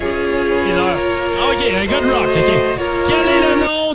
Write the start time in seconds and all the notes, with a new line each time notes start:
0.00 C#4 F4 G#4 C#5
0.91 A#3 A#4
1.85 A3 F#4 C5 D#5
2.76 A#3 F4 A#4 C#5
3.24 C#4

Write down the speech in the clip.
multidisciplinaire. Ah, OK, un gars de rock, OK. Quel est le nom